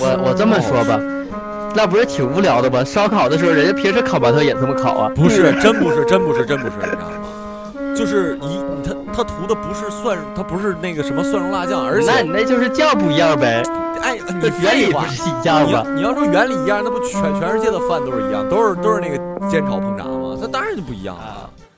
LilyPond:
\new Staff \with { instrumentName = "bassoon" } { \time 4/4 \tempo 4 = 93 fis4 cis'4 gis4 cis4~ | cis4 cis'4 c'8 ais8 c'4 | cis'4 ais4 gis2 | cis'4 cis4 gis2~ |
gis4 cis'4 c'8 ais8 c'4 | d'4 e'4 f'4. e'8 | d'8 cis'8 d'8 c'8 b8 g8 a8 b8 | c'4 f4 g4 c4 | }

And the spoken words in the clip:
我我这么说吧吃，那不是挺无聊的吗？烧烤的时候，人家平时烤馒头也这么烤啊？不是，真不是，真不是，真不是，你知道吗？就是一他他涂的不是蒜，他不是那个什么蒜蓉辣酱，而且那你那就是酱不一样呗。哎，你原理不是一样吗？你要说原理一样，那不全全世界的饭都是一样，都是都是那个煎炒烹炸吗？它当然就不一样了啊。